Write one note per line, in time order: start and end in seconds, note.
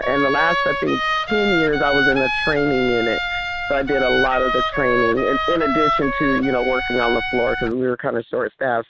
0.01 0.86 C#5
0.86 1.26 D#5
1.26 1.69 F5
1.72 2.15 F#5
2.15 2.55 G#5
2.55 3.84 F5
3.86 4.29 F#5
4.30 4.72 D#5
4.72 5.15 C#5
5.16 5.59 D#5
5.59 6.01 E5
6.01 6.41 C#5
6.41 7.70 F#5